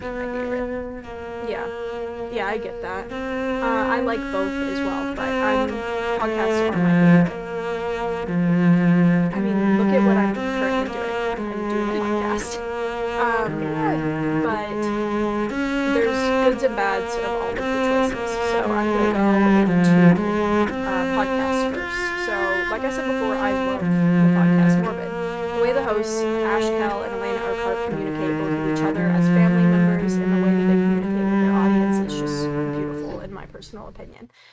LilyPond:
\new Staff \with { instrumentName = "cello" } { \time 4/4 \tempo 4 = 58 b4 ais2 c'4 | cis'4 c'8 ais8 a8 f8 ais4 | f4 g4 c'8 ais8 gis4 | ais4 dis4 gis4 cis'8 c'8 |
ais4 c'8 ais8 gis8 g8 f8 gis8 | c'4 f'4 c'4 f4 | ais4 a4 ais4 dis4 | f4 fis4 g4 d4 | }